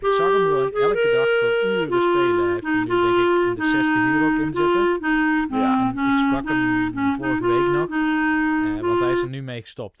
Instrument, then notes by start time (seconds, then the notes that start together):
clarinet
0.02 G4
0.73 G#4
0.94 A#4
1.89 F4
2.62 D#4
2.87 F4
3.56 D#4
4.53 F4
5.00 D#4
5.48 C4
5.93 C#4
6.43 D#4
6.93 C#4
7.19 D#4
7.40 F4
7.88 D#4
8.79 F4